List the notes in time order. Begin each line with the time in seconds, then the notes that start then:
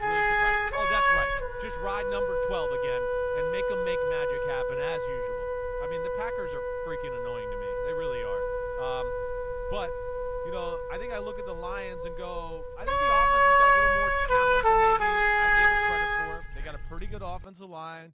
0.00 G#4
0.72 C#5
1.41 B4
12.86 C#5
14.29 B4
14.63 A4
14.99 G#4